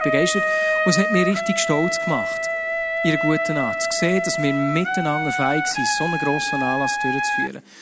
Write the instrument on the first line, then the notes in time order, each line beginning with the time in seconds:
trumpet
0.00 D#5
1.34 E5
4.84 F#5
5.74 G#5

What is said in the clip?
begeistert und es hat mich richtig stolz gemacht. Ihre guten Art. Zu sehen, dass wir miteinander fähig sind, so einen grossen Anlass durchzuführen.